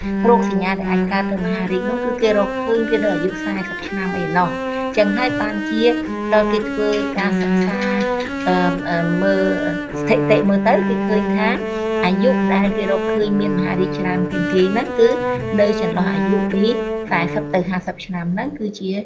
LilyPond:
\new Staff \with { instrumentName = "cello" } { \time 4/4 \tempo 4 = 109 g4. fis8 g8 a8 b4 | c'4 d'4 dis'8 f'8 g'4 | c'4 d'4 dis'4 gis4 | cis'4 fis4 b4 cis'4 |
d'2 d4 g4~ | g4 a4 g4 a4 | d2 d'8 cis'8 b4 | a4 g4 a4 d4 | }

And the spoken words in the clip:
រោគសញ្ញាដែលអាចកើតទៅមហារីកនោះគឺគេរកឃើញវានៅអាយុ40ឆ្នាំអីណោះ អញ្ចឹងហើយបានជាដល់គេធ្វើការសិក្សាមើលស្ថិតិមើលទៅគេឃើញថាអាយុដែលគេរកឃើញមានមហារីកច្រើនជាងគេហ្នឹងគឺនៅចន្លោះអាយុពី 40ទៅ50ឆ្នាំហ្នឹងគឺជា